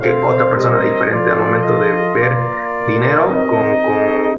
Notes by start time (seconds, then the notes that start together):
0.00 A3 C4 C5 F5
0.54 G3 A#4 D#5
1.09 F3 F4 A4 D5
1.61 D#5
2.20 A#3 A#4 D5
3.28 C4 D#4 D#5
3.82 A4